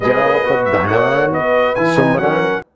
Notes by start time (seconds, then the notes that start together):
0.00 G#3 G#4 B4 D#5
0.23 A#3
0.43 B3 F#4
0.65 E5
0.87 A#3 C#5 F#5
1.30 B3 B4 D#5
1.75 E3 E4 G#5
1.96 D#4
2.17 F#3 C#4 A#4 F#5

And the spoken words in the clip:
जप, ध्यान, सुमरण